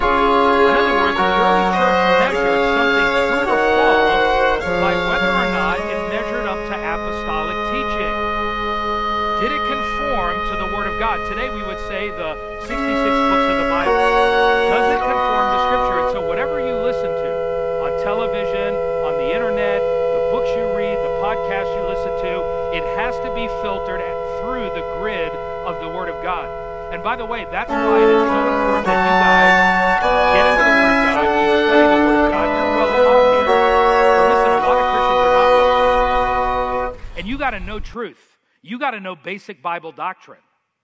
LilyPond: <<
  \new Staff \with { instrumentName = "oboe" } { \time 4/4 \tempo 4 = 52 cis''4. dis''8 f''4 fis''4 | f''4 dis''2.~ | dis''2. e''4 | fis''4 dis''4 e''2~ |
e''1~ | e''1~ | e''4 a''4 gis''4 fis''4 | e''2 dis''2 | }
  \new Staff \with { instrumentName = "violin" } { \time 4/4 gis'4 ais'8 c''8 cis''4. c''8 | cis''2 c''2~ | c''2. cis''4~ | cis''4 b'2.~ |
b'1~ | b'1 | a'8 b'8 cis''4 d''8 e''8 a'4 | b'4 cis''4 b'2 | }
  \new Staff \with { instrumentName = "trombone" } { \time 4/4 f'4 fis'4 gis'4 fis'4 | gis'1~ | gis'1 | fis'2 gis'2~ |
gis'1~ | gis'1 | cis'4 fis'4. e'8 d'4~ | d'8 b8 fis'2. | }
  \new Staff \with { instrumentName = "bassoon" } { \time 4/4 cis'4 fis4 cis4 dis4 | f8 fis8 gis2.~ | gis2. cis'4 | ais4 b4 e2~ |
e1~ | e1 | a8 gis8 fis4 b8 cis'8 d'4 | gis4 ais4 b2 | }
>>